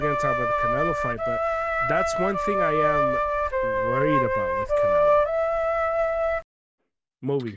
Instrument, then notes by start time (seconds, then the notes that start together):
flute
0.00 D5
1.17 E5
2.33 D5
3.51 C5
4.68 D5
5.25 E5